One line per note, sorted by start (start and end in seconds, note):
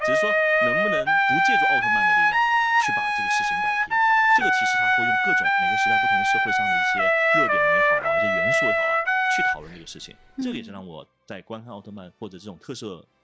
0.00 1.03 D#5
1.06 1.81 G5
1.81 2.32 G#5
2.32 2.82 A#5
2.82 3.86 G#5
3.90 4.40 A5
4.40 5.44 F#5
5.44 6.47 G5
6.47 6.98 F#5
6.98 7.48 E5
7.48 7.99 D5
8.04 9.05 E5
9.05 9.57 F#5